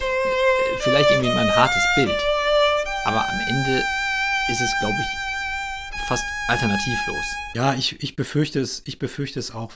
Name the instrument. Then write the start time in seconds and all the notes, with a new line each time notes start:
violin
0.00 C5
0.79 D5
1.23 D#5
1.64 F5
2.06 D5
2.85 G5
5.91 G#5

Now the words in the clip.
äh, vielleicht irgendwie mal ein hartes Bild. Aber am Ende ist es, glaube ich, fast alternativlos. Ja, ich, ich befürchte es, ich befürchte es auch.